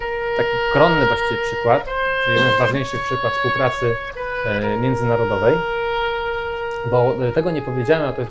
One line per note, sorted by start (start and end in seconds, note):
0.00 1.83 A#4
1.86 2.74 C5
2.74 4.12 C#5
4.15 4.62 B4
4.62 7.38 A#4
7.38 8.30 G#4